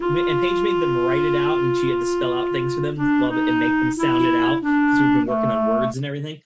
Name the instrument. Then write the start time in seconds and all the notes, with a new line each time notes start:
clarinet
0.00 F4
2.96 D4
3.29 D#4
3.96 E4
4.61 D4
5.26 A3